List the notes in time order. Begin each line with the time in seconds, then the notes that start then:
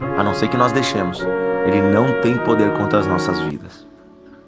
0.00 C#3 C#4 F4 G#4
1.16 F#3 A#3 C#4 A#4
2.36 D#3 D#4 F#4
2.93 C#4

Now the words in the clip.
a não ser que nós deixemos ele não tem poder contra as nossas vidas.